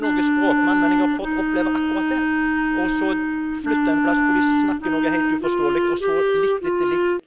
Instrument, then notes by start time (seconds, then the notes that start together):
clarinet
0.00 D4
1.21 D#4
3.62 D4
4.80 D#4
5.40 F4
5.99 G4
6.60 F4